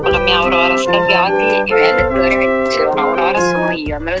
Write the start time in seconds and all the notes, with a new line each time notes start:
0.00 G3 G4 B4 G5
0.43 C4 C5 E5
0.85 F3 F4 A5
1.07 E4
1.25 G3 D4 B4 G5
1.67 A3 A4 C5 F5
1.89 B3
2.08 C4 G4 E5
2.73 A#3
2.92 G#3 C4 F5
3.14 G3 G5
3.34 F3 F4 G#5
3.56 D#4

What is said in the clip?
con la mia Aurora Scalviati i miei lettori mi dicevano Aurora sono io, me lo